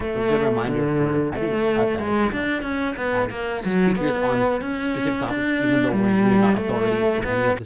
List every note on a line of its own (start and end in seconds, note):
0.00 0.65 A3
0.67 1.32 D3
1.34 1.98 A3
1.98 2.31 G#3
2.32 2.62 D4
2.62 2.95 C#4
2.96 3.29 B3
3.30 3.63 A#3
3.64 3.95 F#3
3.95 4.61 B3
4.61 5.27 C#4
5.29 5.92 D4
5.92 6.57 G3
6.57 7.23 A3
7.23 7.56 B3